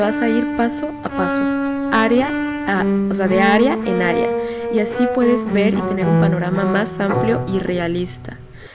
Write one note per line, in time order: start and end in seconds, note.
0.00 1.09 D4
1.09 2.18 C#4
2.22 2.74 D4
2.74 3.28 G3
3.30 3.83 A3
3.83 4.92 A#3
4.93 5.20 B3
5.21 5.48 A3
5.49 5.76 G3
5.77 6.01 F#3
6.01 6.55 E3
6.55 7.10 F#3
7.12 7.67 B2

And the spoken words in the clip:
vas a ir paso a paso, área a, o sea, de área en área. Y así puedes ver y tener un panorama más amplio y realista.